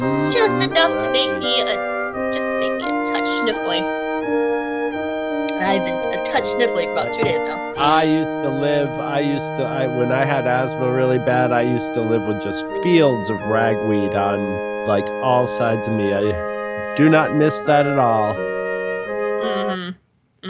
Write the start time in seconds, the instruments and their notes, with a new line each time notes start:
0.00 tuba C4, trombone D#4, horn G4, trumpet C5
0.32 tuba D4, trombone F4
0.69 tuba D#4, trombone G4, horn C5, trumpet G5
1.41 tuba B3, horn D5, trumpet F5
2.13 tuba C4, horn C5, trumpet D#5
2.80 tuba D4, trombone F4, horn A#4, trumpet F5
3.51 tuba D#4, trombone D#4, trumpet G5
4.21 trombone A#3, tuba D4, trumpet G#5
4.91 trombone D#4, tuba D#4, trumpet G5
5.29 tuba D4
5.65 tuba C4, horn C5
6.00 tuba A#3
6.32 tuba G#3, trumpet F5
7.05 tuba A#3, trombone D4, horn A#4
7.74 tuba D#3, trombone D#4, trumpet G5
11.29 tuba D#4
12.69 tuba G3, trumpet A#5
13.39 tuba G#3, horn C5, trumpet G#5
16.22 trombone G#4, trumpet D#5
17.64 tuba C#4, horn C#5, trumpet F5
17.98 trumpet D#5
18.34 tuba F#3, trombone A#4
19.05 tuba G#3, trombone G#4, horn C5
19.41 trombone F#4